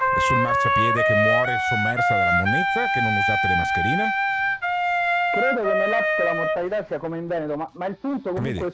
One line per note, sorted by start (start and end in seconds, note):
0.00 0.46 C5
0.46 0.95 C#5
0.95 1.44 D#5
1.44 1.93 F#5
1.96 2.45 F5
2.45 4.61 G5
4.61 5.60 F5
5.63 6.61 D#5